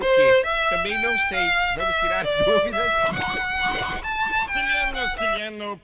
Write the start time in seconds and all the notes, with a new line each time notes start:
0.01 C5
0.43 E5
0.89 G5
1.32 F5
1.78 E5
2.24 D5
2.72 E5
3.12 F#5
4.03 A5
4.47 G5
4.94 F#5
5.17 E5